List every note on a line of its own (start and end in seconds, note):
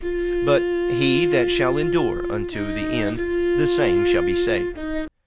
0.02 2.53 F4
2.53 3.16 D#4
3.16 4.74 F4
4.76 5.07 D#4